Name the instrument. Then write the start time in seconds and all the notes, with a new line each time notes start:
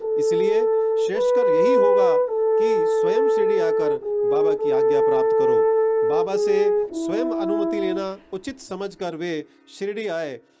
horn
0.00 A4
1.13 B4
2.28 A4
4.01 G#4
4.58 A4
6.29 G#4
6.91 E4